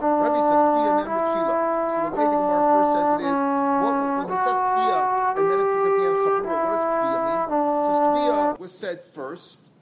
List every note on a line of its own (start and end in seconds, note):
0.00 1.05 D4
1.05 2.12 E4
2.15 3.20 D4
3.20 4.27 C#4
4.29 5.35 F#4
5.35 6.42 G4
6.43 7.48 E4
7.48 8.55 D4